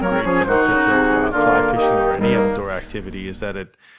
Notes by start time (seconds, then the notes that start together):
0.00 F#3 A#3 A#4 C#5
0.10 C4
0.24 F3 C#4 G#4
0.43 D#3 D#4 F#4 C5
0.68 C#3 A#4
0.88 C3 G#4
1.31 D3 A#3 F4 A#4
1.74 D#3 D#4 G4
2.13 D#2 G3 A#3
2.19 D#4